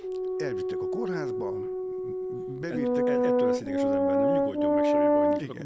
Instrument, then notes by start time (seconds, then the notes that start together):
horn
0.00 F#4
2.71 B3
3.63 C#4
4.52 D4